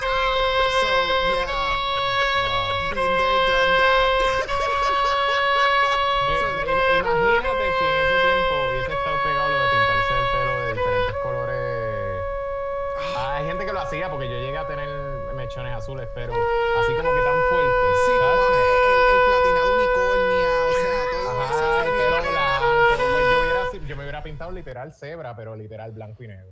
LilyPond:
\new Staff \with { instrumentName = "oboe" } { \time 4/4 \tempo 4 = 81 c''2 cis''2 | c''2 cis''2~ | cis''4 c''8 ais'8 c''2 | cis''2~ cis''8 b'8 cis''4~ |
cis''1~ | cis''2 ais'4 b'4~ | b'1~ | b'4 ais'8 b'8 cis''8 ais'8 b'4 | }